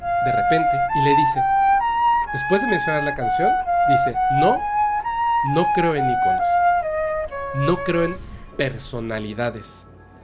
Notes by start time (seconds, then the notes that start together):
0.00 F5
0.88 A5
1.35 G5
1.79 A#5
2.26 G#5
3.18 F#5
3.65 F5
4.12 F#5
4.56 G#5
5.03 A#5
5.46 G#5
5.95 F#5
6.39 F5
6.82 D#5
7.29 C#5